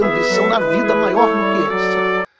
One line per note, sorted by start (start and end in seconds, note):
0.00 0.28 E3
0.00 0.57 B3
0.00 0.29 G#4
0.00 0.57 E5
0.29 0.56 F#3
0.29 0.56 A4
0.56 0.85 G#3
0.56 1.67 E4
0.56 0.83 B4
0.56 1.15 B4
0.83 1.12 E3
0.83 1.11 G#4
1.12 1.39 A3
1.12 2.25 A4
1.12 1.70 C#5
1.39 1.67 G3
1.67 2.25 F#3
1.67 2.24 F#4
1.67 2.25 D5